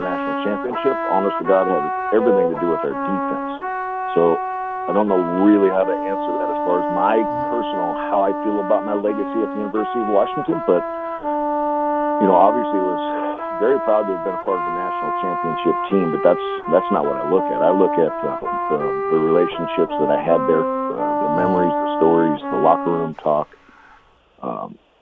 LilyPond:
\new Staff \with { instrumentName = "trombone" } { \time 4/4 \tempo 4 = 83 cis'4 e'4 fis'4 b8 e'8 | cis'4 fis'2 e'4 | d'1~ | d'8 cis'4 fis'4 e'4 d'8~ |
d'2~ d'8 e'4. | f'2 g'4 f'8 e'8 | d'4 e'8 f'8 g'4 e'8 d'8 | c'4 d'2 cis'4 | }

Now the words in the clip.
national championship, honest to God, had everything to do with our defense. So I don't know really how to answer that as far as my mm-hmm. personal how I feel about my legacy at the University of Washington, but you know, obviously was very proud to have been a part of the national championship team, but that's that's not what I look at. I look at the the, the relationships that I had there, the, the memories, the stories, the locker room talk, um,